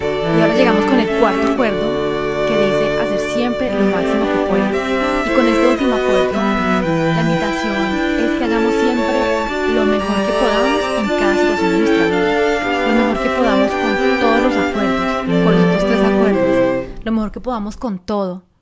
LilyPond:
<<
  \new Staff \with { instrumentName = "violin" } { \time 4/4 \tempo 4 = 114 d''2 e''4 d''4~ | d''1~ | d''4 e''2 dis''4 | e''4 g''2. |
a''2. ais''4~ | ais''4 a''4. g''8 f''4~ | f''4 e''8 d''8 g''4. f''8 | e''4 d''2 c''4 | }
  \new Staff \with { instrumentName = "violin" } { \time 4/4 a'2~ a'8 g'8 fis'4~ | fis'2. g'4~ | g'2 c''4 b'4~ | b'1 |
a'4 cis''4 d''2~ | d''2 a'2 | g'1~ | g'4 a'4 g'2 | }
  \new Staff \with { instrumentName = "viola" } { \time 4/4 fis'8 e'8 d'4 cis'4 a4~ | a2. b8 c'8 | d'8 b8 c'8 d'8 e'4 fis'4 | b4 e'2.~ |
e'2 fis'4 g'4~ | g'4 f'4 e'4 d'4~ | d'4 c'4 d'8 c'8 d'4 | c'4. b16 a16 b4 e'4 | }
  \new Staff \with { instrumentName = "cello" } { \time 4/4 d8 e8 fis8 g8 a4 d4~ | d2. g8 a8 | b8 g8 c'4 a4 b4 | g8 fis8 e4 e'4 d'4 |
cis'4 a4 d'4 g8 a8 | ais8 c'8 d'4 cis'4 d'4 | b4 c'4 b2 | c'4 f4 g4 c4 | }
>>